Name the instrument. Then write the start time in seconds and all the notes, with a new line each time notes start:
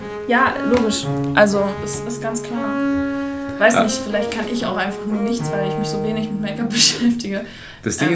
double bass
0.00 G#3
0.52 C#4
1.03 C#3
1.56 G#3
2.54 C#4
3.84 C4
4.12 A#3
4.35 G#3
4.61 F#3
4.86 G#3
5.15 A#3
5.39 D#3